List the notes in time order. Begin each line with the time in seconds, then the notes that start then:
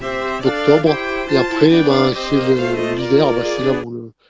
0.00 C4 G4 C5 E5
0.40 D4 A4 D5 F5
0.85 E4 G4 C5 G5
1.28 F4 A5
1.49 E4
1.68 B3 D4 D5 G5
1.90 F5
2.12 C4 G4 C5 D#5
2.34 A#3
2.55 A3 F4 F5
2.74 D#5
2.98 A#3 A#4 D5
3.42 G#4
3.61 B3 D4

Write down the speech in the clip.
d'octobre. Et après, ben, c'est l'hiver, ben, c'est là où